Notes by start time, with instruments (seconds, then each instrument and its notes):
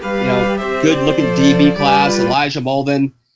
0.00 cello G3, viola G4, violin B4 F5
0.57 cello C4, violin C5 E5
0.91 violin D5
1.17 cello F3, viola A4
1.75 cello G3, viola G4, violin B4
2.05 viola F4